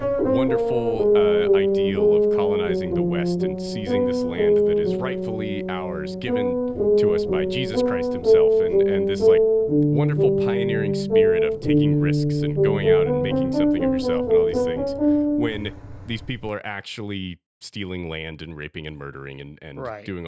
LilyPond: \new Staff \with { instrumentName = "tuba" } { \time 4/4 \tempo 4 = 124 cis'8 c'8 ais4 gis4 g4 | gis4. fis8 f4 fis4 | b4 gis4 fis2~ | fis4 b4 gis4 fis4 |
b4 a4 g4 a4 | d4 g2 a4 | d2 g8 a8 b8 c'8 | d'8 c'8 b8 a8 b8 cis'8 d'4 | }